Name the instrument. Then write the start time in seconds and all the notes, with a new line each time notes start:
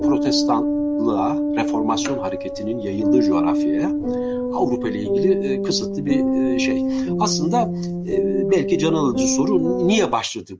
tuba
0.00 D4
2.01 C#4
2.99 D4
4.03 B3
5.04 G3
6.07 C4
7.05 F3
8.10 G3
9.13 C4
9.62 B3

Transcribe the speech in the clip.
Protestanlığa, Reformasyon hareketinin yayıldığı coğrafyaya Avrupa ile ilgili e, kısıtlı bir e, şey. Aslında e, belki can alıcı soru niye başladı